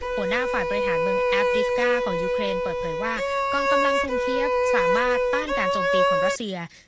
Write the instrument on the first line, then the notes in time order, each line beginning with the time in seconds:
violin
0.01 B4
3.16 C#5
4.08 B4
5.47 C#5